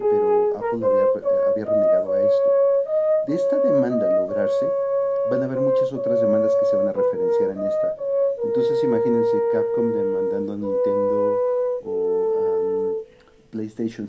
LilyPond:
\new Staff \with { instrumentName = "horn" } { \time 4/4 \tempo 4 = 147 gis'4. ais'8 c''4 cis''4 | dis''4 cis''2 dis''4 | cis''4. dis''4 cis''4.~ | cis''4. c''4 cis''4.~ |
cis''4 b'8 ais'4 dis''4 cis''8~ | cis''8 ais'2.~ ais'8~ | ais'2 b'2~ | b'4 a'2. | }